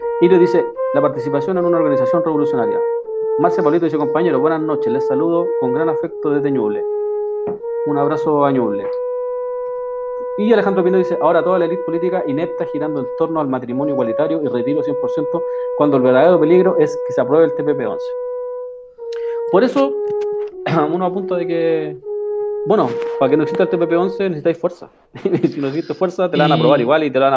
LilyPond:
\new Staff \with { instrumentName = "horn" } { \time 4/4 \tempo 4 = 79 ais'4 c''8 ais'8 c''4 ais'4 | a'4 ais'4 a'4 ais'4 | gis'2 ais'4 b'4~ | b'1~ |
b'2 cis''4 b'4~ | b'1~ | b'4 ais'4 gis'4 fis'4~ | fis'4 gis'4 ais'2 | }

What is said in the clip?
Y le dice, la participación en una organización revolucionaria. Marcia Paulito dice, compañero, buenas noches, les saludo con gran afecto desde Ñuble. Un abrazo a Ñuble. Y Alejandro Pino dice, ahora toda la élite política inepta girando en torno al matrimonio igualitario y retiro 100% cuando el verdadero peligro es que se apruebe el TPP-11. Por eso, uno apunta de que, bueno, para que no exista el TPP-11 necesitáis fuerza. si no existe fuerza, te la van a aprobar igual y te la van a